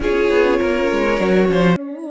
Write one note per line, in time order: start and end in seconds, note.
0.00 0.29 C#4
0.00 1.18 F4
0.00 0.59 G#4
0.00 1.76 C#5
0.29 0.59 B3
0.59 0.91 A#3
0.59 1.48 A#4
0.91 1.19 G#3
1.18 1.49 F#3
1.18 1.76 F#4
1.49 1.76 F3
1.49 1.76 C5